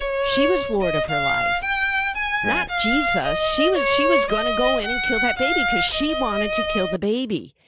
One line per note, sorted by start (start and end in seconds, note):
0.00 0.78 C#5
0.80 1.07 D#5
1.08 1.61 F5
1.61 2.14 G5
2.14 2.68 G#5
2.68 3.22 F5
3.23 3.75 D#5
3.75 4.28 C#5
4.28 4.81 D#5
4.83 5.36 F#5
5.36 5.90 F5
5.91 6.96 D#5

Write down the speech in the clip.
She was Lord of her life. not Jesus. She was she was going to go in and kill that baby because she wanted to kill the baby.